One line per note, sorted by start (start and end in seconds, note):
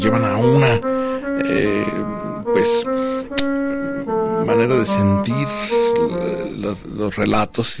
0.00 0.39 C4
0.39 0.80 A#3
0.81 1.20 C4
1.20 1.61 C#4
1.63 2.44 G#3
2.44 2.83 A#3
2.83 3.23 C4
3.29 4.06 C#4
4.06 4.46 A3
4.47 4.67 A#3
4.67 4.85 G#3
4.85 5.26 G3
5.28 5.68 G#3
5.68 6.09 A#3
6.09 6.50 F3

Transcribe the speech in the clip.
llevan a una, eh, pues, manera de sentir los, relatos